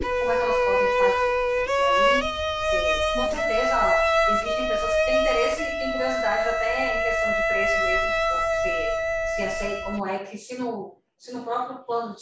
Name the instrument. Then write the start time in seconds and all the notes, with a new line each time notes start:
violin
0.02 B4
1.67 C#5
2.21 D#5
3.36 E5
4.44 D#5
5.57 E5